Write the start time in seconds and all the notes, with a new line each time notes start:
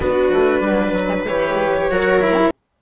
0.00 B3 D4 F#4 B4
0.33 A3
0.60 G3 B4
0.92 F#3
1.27 E3 G4 C#5
1.90 F#3 F#4 A#4
2.21 E4